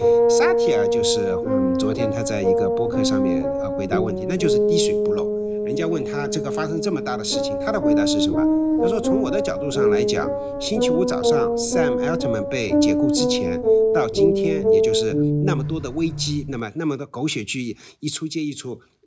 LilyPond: \new Staff \with { instrumentName = "tuba" } { \time 4/4 \tempo 4 = 123 ais2. c'4 | cis'4 ais4 c'4 cis'4 | fis4 gis2.~ | gis2. cis'4 |
d'4 dis'4 ais8 c'8 cis'4 | gis4 cis'4 b4 ais4 | b4 cis'4 d'4 b4 | a4 g4 a4 d4 | }